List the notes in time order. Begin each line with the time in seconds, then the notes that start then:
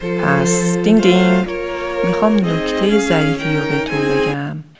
0.00 F3 F4 A4 C5
0.95 A3 C5 F5
1.45 A#3 A#4 C#5
2.41 C4 D#4 G#4 D#5
2.88 C#4 F5
3.38 D#4 A#4 G5
3.86 C4 G#4 G#5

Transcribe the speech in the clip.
پس دینگ دینگ می‌خوام نکته ظریفی رو بهتون بگم.